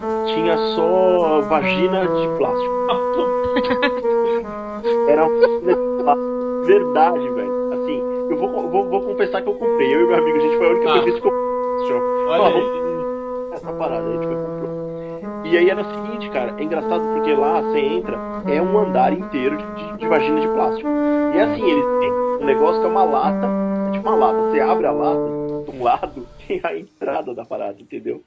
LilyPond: \new Staff \with { instrumentName = "bassoon" } { \time 4/4 \tempo 4 = 75 a4. gis8 fis8 e8 b4~ | b4 ais8 gis8 ais4 b4~ | b1 | ais2 b2~ |
b4 e2 gis4~ | gis4 a4. gis8 fis4 | gis4 a4 d'4 b4 | a4 g4 a4 d4 | }